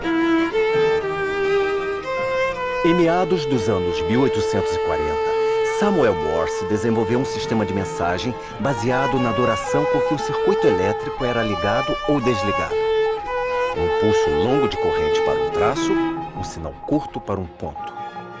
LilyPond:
\new Staff \with { instrumentName = "violin" } { \time 4/4 \tempo 4 = 118 e'4 a'4 g'2 | c''4 b'4 a'2~ | a'1~ | a'1~ |
a'4 ais'8 b'8 cis''4 b'4 | a'2 d''2 | cis''4 a'4 b'4 a'4~ | a'8 gis'8 a'4. gis'8 e'4 | }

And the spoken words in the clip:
Em meados dos anos 1840, Samuel Morse desenvolveu um sistema de mensagem baseado na duração com que o circuito elétrico era ligado ou desligado. Um pulso longo de corrente para um traço, um sinal curto para um ponto.